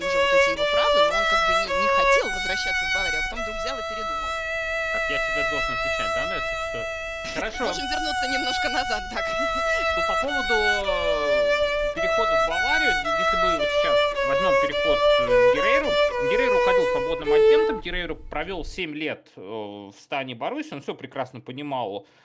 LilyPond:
\new Staff \with { instrumentName = "violin" } { \time 4/4 \tempo 4 = 108 cis''4 d''4 e''4 cis''4 | fis''2 e''2~ | e''1~ | e''4. fis''2~ fis''8~ |
fis''8 e''2 fis''4 d''8~ | d''4. e''4 fis''4 e''8~ | e''8 d''4 cis''4 d''4 b'8 | cis''8 d''8 b'2 a'4 | }